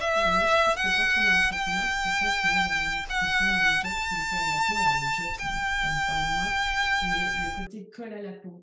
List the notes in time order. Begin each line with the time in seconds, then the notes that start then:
0.00 E5
0.76 F#5
1.52 G5
3.09 F#5
3.84 A5
5.38 G5